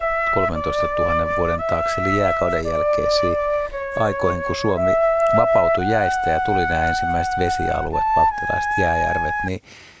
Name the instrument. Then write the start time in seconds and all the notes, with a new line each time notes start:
flute
0.00 E5
0.53 D5
1.58 E5
2.63 D5
3.71 C#5
4.75 E5
5.78 F#5
7.91 A5
8.30 G#5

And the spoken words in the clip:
13 000 vuoden taakse, eli jääkauden jälkeisiin aikoihin, kun Suomi vapautui jäistä ja tuli nämä ensimmäiset vesialueet, balttilaiset jääjärvet, niin